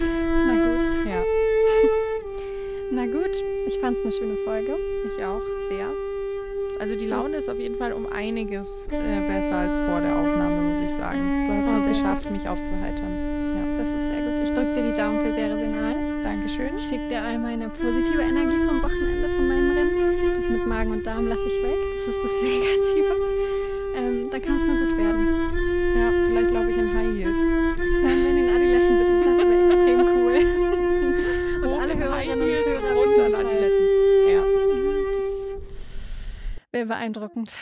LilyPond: \new Staff \with { instrumentName = "viola" } { \time 4/4 \tempo 4 = 54 e'4 a'4 g'2~ | g'1 | d'2 cis'4 d'4~ | d'1 |
e'4 f'2 g'4~ | g'2 e'4 f'4~ | f'8 e'8 f'2.~ | f'4 ais'8 gis'8 g'2 | }